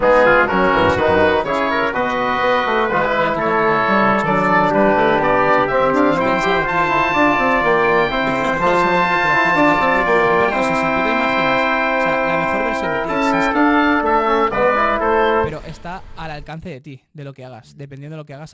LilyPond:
<<
  \new Staff \with { instrumentName = "oboe" } { \time 4/4 \tempo 4 = 124 gis'4 ais'4 b'4 cis''4 | dis''2 b'4 cis''4~ | cis''8. d''4 b'4 d''4 e''16~ | e''16 f''8 g''4 a''2 g''16~ |
g''4.~ g''16 a''2~ a''16~ | a''8. g''2.~ g''16~ | g''2. a''8 g''8 | f''4 e''4 d''4 c''4 | }
  \new Staff \with { instrumentName = "trumpet" } { \time 4/4 dis'8 f'8 fis'2 gis'8 ais'8 | b'2. a'4~ | a'4.~ a'16 g'2~ g'16~ | g'8. c''2 d''4~ d''16~ |
d''8. c''2. d''16~ | d''4.~ d''16 c''2~ c''16~ | c''2~ c''8 ais'8 a'4~ | a'2 b'4 a'4 | }
  \new Staff \with { instrumentName = "trombone" } { \time 4/4 b4 cis'4 dis'4 e'4 | fis'2 f'16 e'4.~ e'16~ | e'8. d'2. c'16~ | c'4~ c'16 g'8 f'2~ f'16~ |
f'8. e'4 f'2~ f'16~ | f'4.~ f'16 e'2~ e'16~ | e'1 | d'4. cis'8 b8 e'4. | }
  \new Staff \with { instrumentName = "bassoon" } { \time 4/4 gis4 fis8 e8 dis4 cis4 | b,4 b8 a8 gis4 a4 | g8. fis4 g8 a8 b4 c'16~ | c'16 d'8 e'4 f'8 e'8 d'8 c'8 ais16~ |
ais8. c'4 f4 f'8 e'8 d'16~ | d'16 c'8 ais4 c'2~ c'16~ | c'2. cis'4 | d'4 a4 gis4 a4 | }
>>